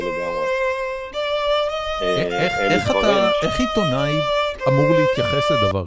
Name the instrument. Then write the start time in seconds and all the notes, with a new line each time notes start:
violin
0.00 C5
1.13 D5
1.69 D#5
2.30 F5
2.85 D5
3.41 D#5
3.97 D5
4.59 C5
5.15 D5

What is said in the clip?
לגמרי. אה, איך, איך, אתה, ש... איך עיתונאי אמור להתייחס לדבר